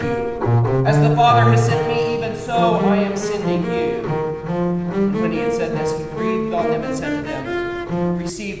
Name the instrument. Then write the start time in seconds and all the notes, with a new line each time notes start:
double bass
0.00 A#3
0.44 A#2
0.66 C3
0.86 D3
1.28 A#2
1.69 D#3
2.55 F3
2.77 G3
3.20 G#3
3.42 F3
3.62 A#3
4.07 D#3
4.47 F3
4.91 G3
5.13 A3
5.33 A#3
5.73 D#3
6.15 A3
6.60 A#3
6.80 C4
7.02 D4
7.24 D#4
7.44 F4
7.89 F3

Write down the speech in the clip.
you. As the Father has sent me, even so I am sending you. And when he had said this, he breathed on them and said to them, Receive